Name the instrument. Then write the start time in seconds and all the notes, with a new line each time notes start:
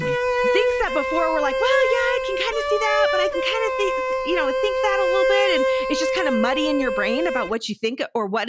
violin
0.00 B4
0.86 C5
2.52 D5
3.32 C5